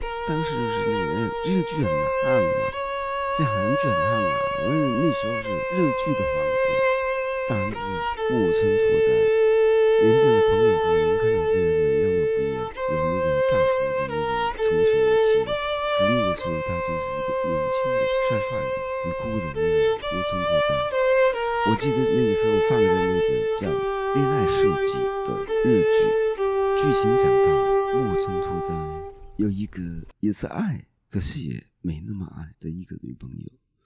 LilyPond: \new Staff \with { instrumentName = "violin" } { \time 4/4 \tempo 4 = 66 ais'2 c''4 cis''4~ | cis''2 c''2~ | c''8 ais'8 a'2.~ | a'2 c''4. ais'8 |
a'4 d''4 c''2~ | c''4. a'8 d''4 c''8 ais'8 | a'2 g'2 | a'4 g'2. | }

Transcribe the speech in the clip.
当时是那个日剧很夯嘛，现在很卷很啊，而那时候是日剧的王国，当然就是木村拓哉。年轻的朋友可能看到现在的样貌不一样，有那个大叔的那种成熟的气味。可是那个时候他就是一个年轻的、帅帅的、很酷的一个木村拓哉。我记得那个时候放着那个叫《恋爱设计》的日剧，剧情讲到木村拓哉有一个也是爱，可是也没那么爱的一个女朋友，